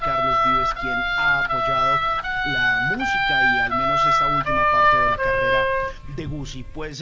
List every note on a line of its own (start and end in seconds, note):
0.00 0.74 E5
0.75 1.48 F5
1.48 2.22 E5
2.23 2.97 F#5
2.99 3.70 G5
3.70 4.44 E5
4.44 5.18 D5
5.18 5.92 C5